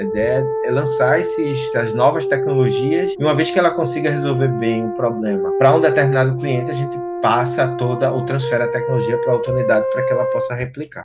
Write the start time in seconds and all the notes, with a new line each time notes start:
0.00 A4
2.11 G4
3.15 F4
5.24 G4
6.29 F4
8.39 A#4
9.44 C5